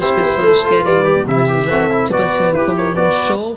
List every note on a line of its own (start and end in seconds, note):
0.00 0.20 C4
0.00 0.63 E4
0.00 0.42 G4
0.00 0.84 C5
0.21 0.40 B3
0.40 0.83 A3
0.40 0.82 A4
0.63 1.04 F4
0.82 1.25 G3
0.82 1.24 B4
0.82 1.26 D5
1.04 1.25 G4
1.25 1.68 C3
1.25 1.48 E4
1.25 1.68 G4
1.25 2.11 E5
1.48 1.69 G4
1.68 2.10 C4
1.68 1.89 F#4
1.68 2.09 A4
1.89 2.11 E4
2.09 2.52 B3
2.09 2.54 F#4
2.09 2.73 B4
2.09 2.53 D5
2.52 2.94 E4
2.52 2.95 G4
2.52 2.75 B4
2.76 2.94 A#4
2.76 2.95 C#5
2.94 3.37 B3
2.94 3.37 F#4
2.94 3.36 B4
2.94 3.37 D5